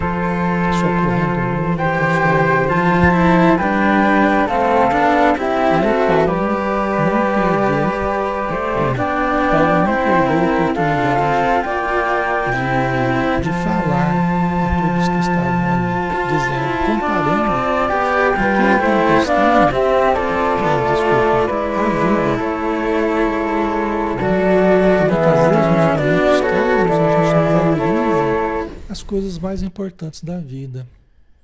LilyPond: <<
  \new Staff \with { instrumentName = "flute" } { \time 4/4 \tempo 4 = 67 c''2 g''4 a''4 | g''4 f''4 e''4 d''4~ | d''2 g''2 | f''4 g''2 a''4~ |
a''1 | g''4. f''8 e''8 d''4.~ | d''4 cis''2 d''4 | e''4 d''8 cis''8 d''4 cis''4 | }
  \new Staff \with { instrumentName = "flute" } { \time 4/4 a'2 c''2 | b'4 a'4 g'8 a'8 b'4~ | b'4. c''8 d''4 c''8 ais'8 | a'4 d''4 c''2~ |
c''2. d''4~ | d''8 b'8 c''8 d''8 g'8 a'4. | b'4 a'2. | gis'4 fis'8 a'4 gis'8 a'4 | }
  \new Staff \with { instrumentName = "cello" } { \time 4/4 f'2 g'4 f'8 e'8 | d'4 c'8 d'8 e'8 fis'8 g'4~ | g'2 d'4 e'4 | f'2 e'4 f'4~ |
f'1 | g'8 f'8 e'8 d'8 c'8 f'4. | e'2. fis'4 | b8 cis'8 d'8 fis'8 e'2 | }
  \new Staff \with { instrumentName = "cello" } { \time 4/4 f2 e4 f4 | g4 a8 b8 c'4 g4~ | g4. a8 b4 c'4 | d'8 c'8 ais4 c'4 f4~ |
f2 f'8 e'8 d'8 c'8 | b8 g8 a8 b8 c'4 b16 a8. | gis4 a4 gis4 fis4 | e4 b4 e4 a4 | }
>>